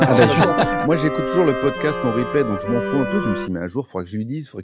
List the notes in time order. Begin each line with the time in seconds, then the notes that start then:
0.00 B3 D4 D5 G5
0.45 F5
0.87 C4 G4 C5 D#5
1.74 F3 G#4 D5
2.62 G3 G4 B4
3.07 F4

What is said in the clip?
Ah bah, moi, j'écoute toujours le podcast en replay, donc je m'en fous un peu. Je me suis dit, mais un jour, il faudrait que je lui dise, il faudrait